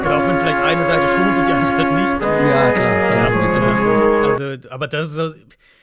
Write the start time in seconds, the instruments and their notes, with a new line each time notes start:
0.00 bassoon C#3, cello C#4, trumpet F4 C#5
2.20 bassoon G#3, cello B3, trumpet G#4 D#5
2.73 bassoon F#3, cello A#3
3.30 bassoon F3, cello G#3, trumpet C#5
3.83 bassoon D#3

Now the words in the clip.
Oder auch wenn vielleicht eine Seite schont und die andere halt nicht, dann. Ja, klar, dann ja, sowieso. Ähm, also, aber das ist so,